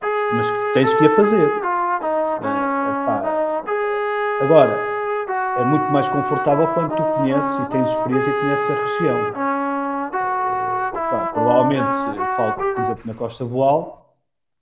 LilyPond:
\new Staff \with { instrumentName = "trombone" } { \time 4/4 \tempo 4 = 148 gis'2 a'4 gis'4 | f'4 dis'4 cis'2 | dis'4 gis'2.~ | gis'4 fis'2. |
e'4 dis'4 cis'4 dis'4 | gis'2. cis'4~ | cis'4 fis'2 e'4 | d'4 cis'4 fis'4 g'8 fis'8 | }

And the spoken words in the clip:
mas que tens que a fazer. É, epá. Agora, é muito mais confortável quando tu conheces e tens experiência e conheces a região. Uh, pá, provavelmente, eu falo, por exemplo, na Costa Boal,